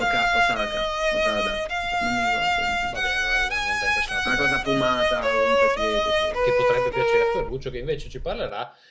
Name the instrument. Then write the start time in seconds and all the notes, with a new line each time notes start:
violin
0.00 F5
0.55 D#5
1.69 F5
2.94 F#5
3.50 G#5
4.07 F#5
4.64 D#5
5.22 C#5
5.76 D#5
6.34 B4
6.92 A#4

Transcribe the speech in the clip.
Oka- Osaka, Osada, Osa- non mi ricordo come si chiama. Vabbè, allora non ti ha impressionato Una cosa fumata, comunque si vede, si vede. che potrebbe piacere a Ferruccio, che invece ci parlerà